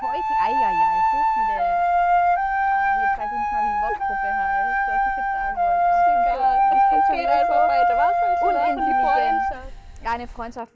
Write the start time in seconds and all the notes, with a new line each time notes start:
0.00 A5
1.58 F5
2.36 G5
3.18 G#5
3.99 G5
5.56 F5
6.37 G5
7.16 F5
8.75 G5